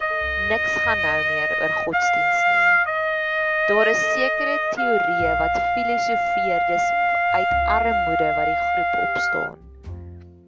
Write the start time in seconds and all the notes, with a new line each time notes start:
0.00 D#5
1.92 F5
2.85 D#5
4.76 F5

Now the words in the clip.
Niks gaan nou meer oor godsdiens nie. Daar is sekere teorieë wat filosofeer dis uit armoede wat die groep opstaan.